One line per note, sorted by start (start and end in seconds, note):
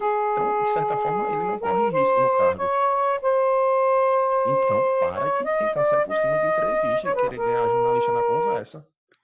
0.00 1.60 G#4
1.60 1.91 A#4
1.91 2.55 C5
2.56 3.20 C#5
3.21 5.13 C5
5.13 5.43 C#5
5.43 5.74 D#5
5.74 6.06 D5
6.08 7.02 D#5
7.02 7.13 C#5
7.13 7.29 B4
7.36 8.61 A#4